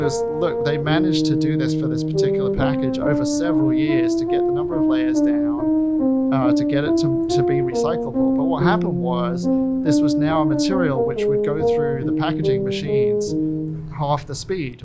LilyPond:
\new Staff \with { instrumentName = "tuba" } { \time 4/4 \tempo 4 = 140 ais2 dis2~ | dis4 g4 c'4 d'4 | dis'4 e'4 f'4 dis'4 | d'4 dis'4 c'4 d'4 |
e'4 f'4 ais4 c'4 | f2 c'4 d'4 | dis'8 d'8 c'8 ais8 gis4 ais4 | dis4 g4 gis4 dis4 | }